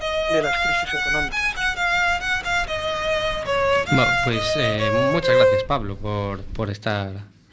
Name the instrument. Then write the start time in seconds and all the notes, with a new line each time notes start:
violin
0.00 D#5
0.43 F5
0.86 F#5
1.32 G#5
1.56 F#5
1.76 F5
2.20 F#5
2.44 F5
2.67 D#5
3.45 C#5
3.86 F5
4.32 D#5
4.78 C#5
5.21 C5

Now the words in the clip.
de las crisis económicas. Bueno, pues eh, muchas gracias Pablo por, por estar